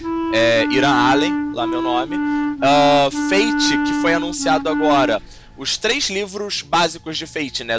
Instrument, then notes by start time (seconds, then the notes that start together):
clarinet
0.00 E4
0.53 D4
1.56 E4
2.06 D4
2.55 C#4
3.11 D4
4.37 C#4
4.64 D4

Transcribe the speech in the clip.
é, Iran Allen, lá meu nome. Uh, Fate, que foi anunciado agora. Os três livros básicos de Fate, né?